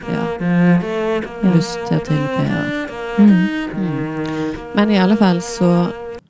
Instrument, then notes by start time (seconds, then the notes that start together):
cello
0.02 A#3
0.40 F3
0.81 A3
1.24 A#3
2.06 C4
2.47 D4
2.88 A#3
3.28 D#4
3.71 D#3
4.55 A#3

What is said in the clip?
ja. Ja. Lyst til å tilbe og Mm. Mm. Men i alle fall så